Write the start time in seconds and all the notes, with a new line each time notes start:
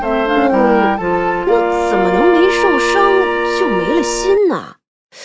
0.00 A3 C4 C5 E5
0.25 D4 F5
0.48 G3 E4 A#4 G5
0.97 F3 F4 A4 A5
1.46 A#3 D5 F5
2.46 A#5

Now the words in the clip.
那。那怎么能没受伤就没了心呢？